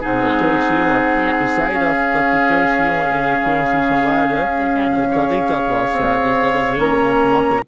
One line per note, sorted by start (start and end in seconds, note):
0.00 1.71 C4
0.00 1.69 D#4
0.00 5.07 G#4
0.00 1.71 F#5
1.70 5.08 C#4
1.70 3.40 C#4
1.70 6.79 F5
3.42 4.26 C#3
4.27 5.92 C#4
5.08 6.76 G#4
5.08 7.62 C#5
5.92 6.76 C4
6.76 7.62 A#3
6.76 7.61 C#4
6.76 7.62 A#5